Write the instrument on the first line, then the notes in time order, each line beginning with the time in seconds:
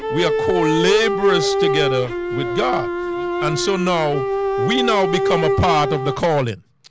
violin
0.00 A4
1.01 G4
2.08 F4
4.11 G4